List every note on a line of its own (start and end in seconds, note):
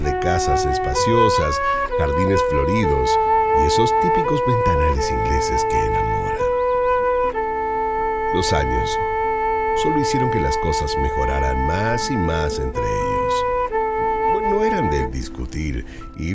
0.02 0.94 F#4
0.94 1.40 B4
1.40 1.87 C#5
1.89 2.82 B4
2.82 4.23 A4
4.23 4.94 B4
4.96 6.37 A4
6.37 7.32 B4
7.33 12.74 A4
12.74 13.68 B4
13.70 15.12 A4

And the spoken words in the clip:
de casas espaciosas, jardines floridos y esos típicos ventanales ingleses que enamoran. Los años solo hicieron que las cosas mejoraran más y más entre ellos. Bueno, no eran de discutir y